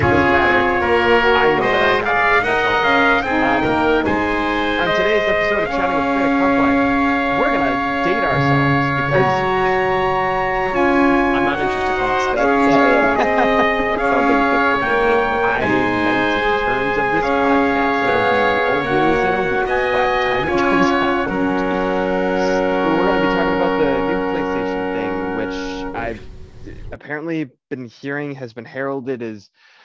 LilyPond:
<<
  \new Staff \with { instrumentName = "trumpet" } { \time 4/4 \tempo 4 = 74 cis''2 dis''8 f''8 fis''8 f''8 | g''4 gis''4 dis''4 f''4~ | f''2.~ f''16 ais''8.~ | ais''4~ ais''16 gis''4 fis''4 f''8.~ |
f''16 dis''4 f''4 g''4 gis''8.~ | gis''4~ gis''16 f''2 fis''8.~ | fis''16 gis''4. fis''2~ fis''16~ | fis''1 | }
  \new Staff \with { instrumentName = "oboe" } { \time 4/4 gis'4 ais'4 c''8 d''8 dis''4 | gis'8 ais'8 c''2 cis''4~ | cis''1~ | cis''2~ cis''8. c''8 cis''8.~ |
cis''16 dis''4 cis''2 c''8.~ | c''4~ c''16 cis''2~ cis''8.~ | cis''16 dis''4 cis''4 ais'4.~ ais'16~ | ais'1 | }
  \new Staff \with { instrumentName = "saxophone" } { \time 4/4 f'4. fis'4 gis'8 ais'4 | dis'2 gis'2~ | gis'2.~ gis'16 fis'8.~ | fis'4~ fis'16 f'4 fis'4 gis'8.~ |
gis'2~ gis'16 ais'4 dis'8.~ | dis'16 gis'2. fis'8.~ | fis'4~ fis'16 f'4 cis'4.~ cis'16~ | cis'1 | }
  \new Staff \with { instrumentName = "double bass" } { \time 4/4 cis'8 c'8 ais4 gis4 dis'8 cis'8 | c'8 ais8 gis2 cis'4~ | cis'2~ cis'16 cis4 fis8.~ | fis4~ fis16 cis'4 dis'4 cis'8.~ |
cis'16 c'4 cis'4 ais4 gis8.~ | gis4~ gis16 cis'4 b4 ais8.~ | ais16 b4 cis'4 fis4.~ fis16~ | fis1 | }
>>